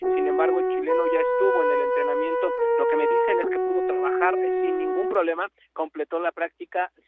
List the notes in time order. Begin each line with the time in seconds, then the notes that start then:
0.02 F#4
0.87 B4
2.58 A#4
3.43 F#4